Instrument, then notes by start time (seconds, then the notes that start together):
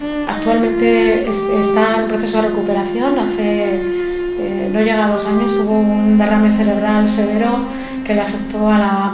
viola
0.00 D4
0.32 D#4
0.61 F4
1.25 G4
1.89 F4
5.09 G4
5.68 C4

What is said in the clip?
actualmente está en proceso de recuperación, hace eh, no llega a dos años, tuvo un derrame cerebral severo que le afectó a la